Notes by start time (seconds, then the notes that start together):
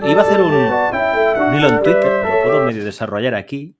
0.00 F#3 A4 D5 A5
0.25 G3
0.48 A3 G4 C#5
0.67 B3 F#4 D5
0.91 C#4 E4 E5 G5
1.13 A3
1.34 D4 F#4 F#5
1.60 A4 D5
1.79 G3 B4 E5
2.03 C5
2.24 A3 A4 C#5
2.47 G4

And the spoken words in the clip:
iba a hacer un, hilo en Twitter, pero lo puedo medio desarrollar aquí.